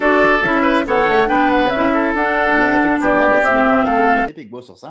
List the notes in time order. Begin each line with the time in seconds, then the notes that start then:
0.00 D4 F#4 A4 D5
0.43 C#4 E4 E5
0.62 B4
0.86 B3 A4 C#5 F#5
1.07 A3
1.26 B3 D4 B4 G5
1.50 F#5
1.70 C#4 E4 E5
1.93 A4
2.14 D4 F#5
3.00 B3 G4 D5
3.41 C4 E5
3.84 A3 A4 F5